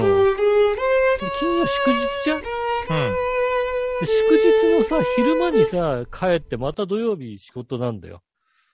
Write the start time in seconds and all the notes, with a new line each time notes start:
0.00 G4
0.38 G#4
0.77 C5
1.19 C#5
2.44 A#4
2.86 B4
4.06 A4
4.90 B4
5.50 A4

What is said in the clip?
ん。で金曜祝日じゃん？うん。で、祝日のさ、昼間にさ、帰ってまた土曜日仕事なんだよ。